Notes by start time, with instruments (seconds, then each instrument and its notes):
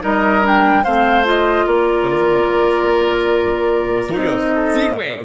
0.00 bassoon G3, clarinet D#4, oboe A#4, flute D#5
0.42 clarinet D4, flute G5
0.83 bassoon A3, clarinet C4, oboe C5, flute F5
1.24 clarinet F4, flute D#5
1.66 bassoon A#3, oboe A#4, flute D5
4.10 bassoon C4, clarinet D#4, flute D#5
4.54 oboe A4